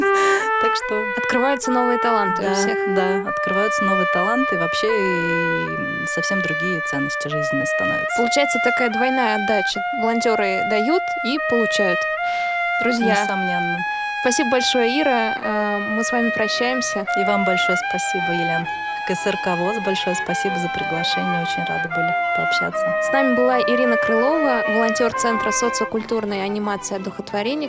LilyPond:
\new Staff \with { instrumentName = "trumpet" } { \time 4/4 \tempo 4 = 74 g'8 a'8 b'4 a'4 g'4 | d''2 b'4 d''4~ | d''4 dis''4 f''4 g''4 | f''2 dis''4 f''4 |
g''4 gis''4 g''4 dis''4~ | dis''4 f''4 g''4 gis''4~ | gis''4 g''2 f''4 | dis''4 d''4 dis''4 c''4 | }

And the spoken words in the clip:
так что... Открываются новые таланты да, у всех. Да, открываются новые таланты, вообще и совсем другие ценности жизненные становятся. Получается такая двойная отдача. Волонтеры дают и получают. Друзья. Несомненно. Спасибо большое, Ира. Э, мы с вами прощаемся. И вам большое спасибо, Елена. КСРК ВОЗ. Большое спасибо за приглашение. Очень рада были пообщаться. С нами была Ирина Крылова, волонтер Центра социокультурной анимации одухотворения,